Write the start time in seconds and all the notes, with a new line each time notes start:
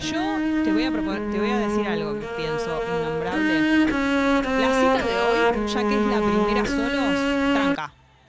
0.00 D#4
1.10 G#3
2.21 A#3
3.32 D#4
3.90 C#4
4.43 C4
4.99 A#3
5.54 G#3
6.67 C#4